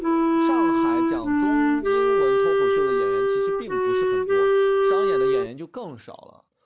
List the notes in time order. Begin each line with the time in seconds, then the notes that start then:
0.00 E4
1.21 D4
1.82 G4
3.67 F#4
4.26 G4